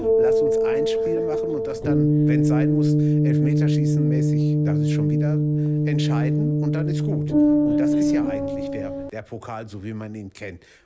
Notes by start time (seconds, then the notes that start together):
0.00 A3
1.83 D3
7.31 D4
8.22 C#4